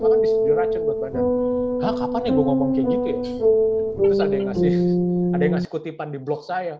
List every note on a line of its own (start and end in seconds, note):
0.00 1.13 A3
1.13 2.26 B3
2.27 2.83 C4
2.83 3.40 B3
3.40 3.96 A3
3.97 4.54 G3
4.54 5.65 F3